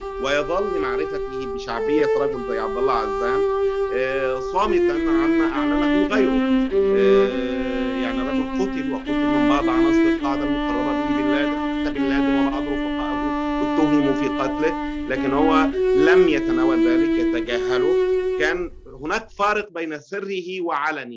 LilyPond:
\new Staff \with { instrumentName = "viola" } { \time 4/4 \tempo 4 = 103 g'2. a'4 | g'1 | f'8 e'4 d'4 c'4 g8~ | g8 c'2. d'8~ |
d'8 e'4 d'2~ d'8~ | d'8 cis'4 d'2~ d'8~ | d'2 cis'4 fis'4 | e'2 fis'2 | }